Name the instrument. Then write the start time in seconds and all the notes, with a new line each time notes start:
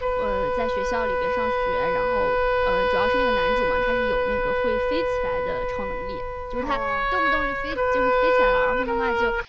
oboe
0.00 B4
6.67 C#5
7.76 B4
8.86 A#4